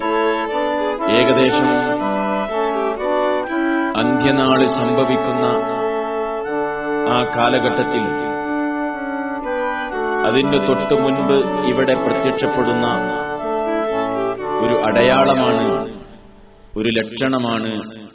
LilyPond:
<<
  \new Staff \with { instrumentName = "clarinet" } { \time 4/4 \tempo 4 = 121 cis''4 d''4 e''4 fis''4 | e''2 d''4 g''4 | fis''4 e''2.~ | e''4 fis''2.~ |
fis''2. g''4 | fis''4 e''2 d''4 | e''4 fis''2 e''4~ | e''4 d''4 e''2 | }
  \new Staff \with { instrumentName = "violin" } { \time 4/4 a'4. gis'8 a'2 | b'4 a'8 g'8 fis'4 e'4 | a'1~ | a'1~ |
a'2. b'4 | fis'4 b'4 a'2~ | a'2.~ a'8 e'8 | a'8 g'8 fis'4 b'4 a'8 g'8 | }
  \new Staff \with { instrumentName = "saxophone" } { \time 4/4 e'4 d'4 e'4 d'4~ | d'4 cis'4 d'4 e'4 | d'4 cis'2.~ | cis'4 d'2.~ |
d'1~ | d'2 cis'4 d'4 | cis'4 d'2. | cis'4 d'2 cis'4 | }
  \new Staff \with { instrumentName = "bassoon" } { \time 4/4 a4 b4 cis'4 d'4 | g4 a4 b4 cis'4 | d'4 a2.~ | a4 d2.~ |
d4 d'4 cis'4 b4 | a4 g4 a8 g8 fis4 | e4 d8 e8 fis8 d8 a4 | a,4 d4 g4 a4 | }
>>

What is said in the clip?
ഏകദേശം അന്ത്യനാളിൽ സംഭവിക്കുന്ന ആ കാലഘട്ടത്തിൽ അതിന് തൊട്ടു മുൻപ് ഇവിടെ പ്രത്യക്ഷപ്പെടുന്ന ഒരു അടയാളമാണ് ഒരു ലക്ഷണമാണ്